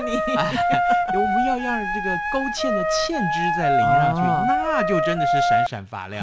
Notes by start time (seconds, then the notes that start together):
0.00 D#5
0.55 F5
1.05 F#5
1.57 G#5
2.57 D#5
3.12 G#5
3.61 F5
4.15 F#5
4.63 D#5
5.15 F5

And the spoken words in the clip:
你，我们要让这个勾芡的芡汁再淋上去，那就真的是闪闪发亮。